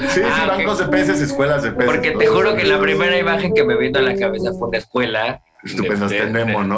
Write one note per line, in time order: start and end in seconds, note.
0.00 0.87 C#4
0.87 1.27 D4
1.27 1.71 C#4
1.75 2.16 B3
2.16 2.60 A3
2.61 3.48 G3
3.48 3.92 A3
3.93 4.38 G3
4.38 4.81 F#3